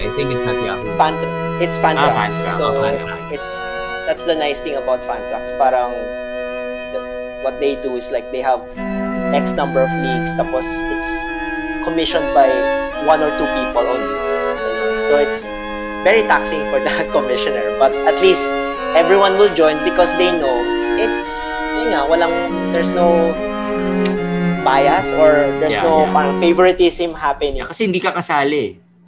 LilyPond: <<
  \new Staff \with { instrumentName = "violin" } { \time 4/4 \tempo 4 = 72 dis''4 e''2. | fis''4 dis''2.~ | dis''2~ dis''8 e''4 g''8~ | g''8 gis''2 a''4 gis''8~ |
gis''8 e''4 fis''4 gis''4.~ | gis''8 dis''4 f''4 fis''4 gis''8~ | gis''8 ais''8 gis''8 fis''4 f''8 dis''4~ | dis''4 f''2 ais'4 | }
  \new Staff \with { instrumentName = "violin" } { \time 4/4 b'1 | cis''4 b'2.~ | b'1~ | b'2~ b'8 cis''4 dis''8~ |
dis''8 cis''2 c''4.~ | c''4. cis''2 dis''8~ | dis''8 ais'2.~ ais'8 | gis'4. fis'8 gis'4 fis'4 | }
  \new Staff \with { instrumentName = "viola" } { \time 4/4 fis'4 gis'2. | fis'1~ | fis'2~ fis'8 b4 e'8~ | e'2.~ e'8 dis'8~ |
dis'8 gis'4 a'4 dis'4.~ | dis'8 gis'2 ais'4 dis'8~ | dis'8 f'4 dis'4 cis'4. | c'4 cis'2. | }
  \new Staff \with { instrumentName = "cello" } { \time 4/4 b4 e2. | ais4 b2.~ | b2~ b8 g8 fis8 e8~ | e8 e'4 dis'4 cis'4 c'8~ |
c'8 cis'8 b8 a4 gis4.~ | gis4. cis'4 c'8 ais8 c'8~ | c'8 d'4 dis'4 ais8 fis4 | gis8 fis8 f8 dis8 cis4 fis4 | }
>>